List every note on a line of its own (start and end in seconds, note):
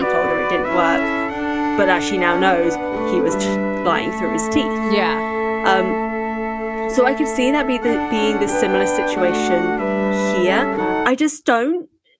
0.00 0.66 B3
0.00 0.65 F#4
0.00 0.98 B4
0.00 0.64 D5
0.64 1.29 C#4
0.64 1.30 E4
0.64 1.29 E5
1.00 2.61 A4
1.29 2.27 D4
1.29 3.93 D4
1.29 3.25 F#5
2.28 2.60 C#4
2.60 2.92 B3
2.60 3.89 B4
2.94 3.27 A3
3.29 3.92 G3
3.29 7.82 E5
3.89 7.83 A3
3.89 7.82 C#4
3.89 8.45 A4
7.82 10.43 D4
7.82 8.15 D4
7.82 8.47 F#5
8.15 8.47 C#4
8.47 9.15 B3
8.47 9.12 B4
8.47 9.12 G5
9.12 9.76 A3
9.12 9.77 F#4
9.12 9.78 F#5
9.76 10.74 G3
9.76 10.43 B4
9.76 10.76 E5
10.43 10.76 C#4
10.43 11.07 A4
10.76 11.07 F#3
10.76 11.07 D#4
10.76 11.07 F#5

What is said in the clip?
he told her it didn't work, but as she now knows, he was t- lying through his teeth. yeah Um, so I could see that be the, being the similar situation here. I just don't